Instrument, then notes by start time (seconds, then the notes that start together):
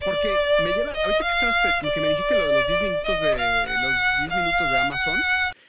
violin
0.01 D5
0.94 D#5
1.21 F5
1.83 D5
3.04 D#5
3.38 F5
3.66 F#5
4.29 F5
4.91 F#5